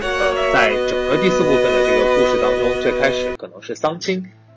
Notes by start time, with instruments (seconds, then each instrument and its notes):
0.00 cello A#3, viola F#4, violin C#5 F#5
0.36 violin E5
0.67 cello B3, violin B4 D#5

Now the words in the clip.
呃，在整个第四部分的这个故事当中，最开始可能是桑青